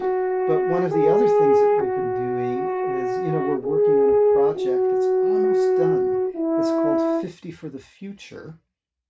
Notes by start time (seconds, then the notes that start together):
0.00 F#4
0.90 G#4
1.79 F#4
3.63 G#4
4.55 F#4
6.33 E4